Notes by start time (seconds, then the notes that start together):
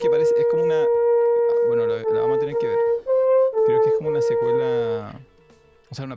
0.00 A#4
2.02 A4
2.51 A#4
3.06 C5
3.53 A4
4.03 A#4